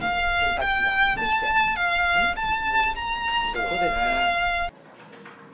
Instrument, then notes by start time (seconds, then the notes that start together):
violin
0.00 F5
0.60 G5
1.17 A5
1.76 F5
2.36 A5
2.95 A#5
3.55 F5